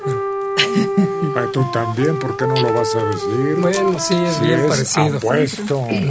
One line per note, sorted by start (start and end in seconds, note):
0.00 1.55 G4
1.55 1.95 F4
2.00 2.39 G4
2.39 3.18 A4
3.18 3.74 G4
3.74 3.94 F4
3.95 4.74 E4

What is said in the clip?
Pero tú también, ¿por qué no lo vas a decir? bueno, sí, es Sí, bien es parecido. apuesto.